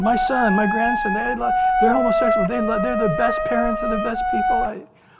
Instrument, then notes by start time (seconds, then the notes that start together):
flute
0.00 F#5
0.27 G#5
1.40 F#5
1.92 E5
2.48 D#5
4.12 F#5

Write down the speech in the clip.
My son, my grandson, they love, they're homosexual. They love, they're the best parents, they're the best people. I,